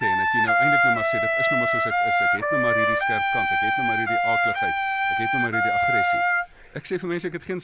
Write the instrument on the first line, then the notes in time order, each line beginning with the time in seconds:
trumpet
0.00 A5
0.47 F5
0.95 E5
1.90 F5
2.41 D5
3.00 G5
4.06 F5
4.55 G5
5.51 F5